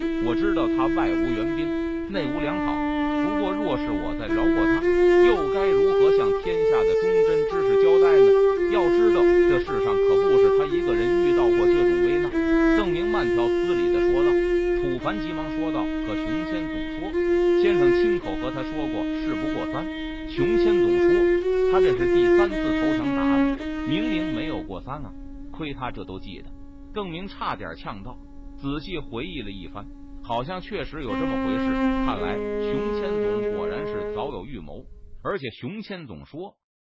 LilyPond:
\new Staff \with { instrumentName = "viola" } { \time 4/4 \tempo 4 = 56 e'2 d'2 | e'8 f'8 g'4 a'4 g'4 | f'4 g'4 f'4. e'8 | f'2 dis'2 |
f'4 dis'2 f'4 | fis'8 f'8 dis'8 cis'8 dis'4 cis'4~ | cis'1~ | cis'4 c'4 gis2 | }